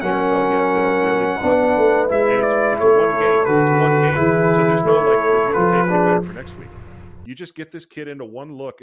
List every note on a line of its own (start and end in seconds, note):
0.00 1.39 F#3
0.00 1.40 C#4
0.00 1.39 A#4
0.00 2.07 F#5
1.40 1.76 B3
1.40 2.08 D4
1.40 2.78 B4
1.76 2.11 A3
2.08 2.79 G#3
2.08 3.46 E4
2.08 2.41 E5
2.41 2.76 D5
2.78 3.46 A3
2.78 4.13 A4
2.78 3.45 C#5
3.45 4.15 D3
3.45 4.14 F#4
3.45 4.82 B4
4.13 4.83 E3
4.13 5.52 E4
4.13 4.82 G#4
4.83 5.52 A3
4.83 5.88 A4
4.83 5.52 C#5
5.52 6.26 F3
5.52 5.87 F4
5.52 6.21 B4
5.88 6.23 D4
5.88 6.24 G#4